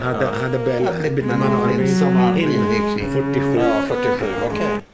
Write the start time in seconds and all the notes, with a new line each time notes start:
0.01 A#3
1.22 G#3
1.79 F#3
2.40 G#3
3.00 C#3
3.60 C#4
3.88 B3
4.20 A#3
4.50 G#3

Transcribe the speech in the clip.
Hade, hade Bell, man arbete in 47? Ja, 47. Okej. Okay.